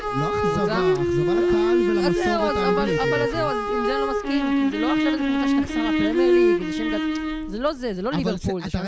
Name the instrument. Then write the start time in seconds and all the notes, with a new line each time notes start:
viola
0.00 G#4
0.72 F#4
0.96 F4
2.38 G#4
2.86 A#4
3.32 G#4
4.24 C#4
4.72 D#4
5.17 C#4
5.69 D#4
6.13 F4
6.60 D#4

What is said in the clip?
לא אכזבה, קבוצה- אכזבה לקהל ולמסורת אז- אבל, האנגלית, אבל. אז זהו, אז עם זה אני לא מסכים, כי זה לא עכשיו איזה קבוצה שתחסר לפרמייר ליג, איזה שם גד... זה לא זה, זה לא אבל ליברפול, זה אתה שונה.